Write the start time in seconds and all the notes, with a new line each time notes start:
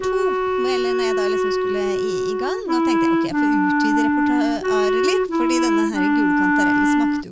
0.00 F#4
2.65 E4
3.29 D4
4.60 F#4
5.27 E4
5.91 D4